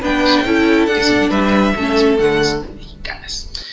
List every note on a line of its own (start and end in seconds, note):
0.00 0.45 B3
0.00 0.45 D4
0.00 0.43 B4
0.00 0.86 G5
0.45 0.87 C#4
0.45 0.89 E4
0.45 1.30 A4
0.86 1.30 D4
0.86 1.76 D4
0.86 1.29 F#5
1.30 1.73 G3
1.30 1.73 B4
1.30 2.17 E5
1.75 2.18 A3
1.75 2.18 C#4
1.75 2.63 A4
2.18 2.62 D3
2.18 2.61 A3
2.18 2.62 F#5